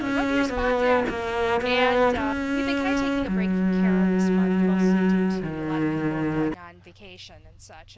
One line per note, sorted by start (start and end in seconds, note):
0.00 0.49 C#4
0.49 1.04 B3
1.09 1.61 A#3
1.61 2.15 B3
2.16 3.25 C#4
3.27 5.42 F#3
5.42 6.51 D#3